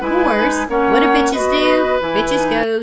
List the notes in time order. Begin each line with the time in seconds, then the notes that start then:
0.00 G#3 E4 B4 G#5
0.34 D#4
0.68 A#3 C#4 C#5 F#5
1.32 B3 F#4 B4 D#5
2.00 E3 E4 G#5
2.34 D#4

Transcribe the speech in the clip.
course, what do bitches do? Bitches go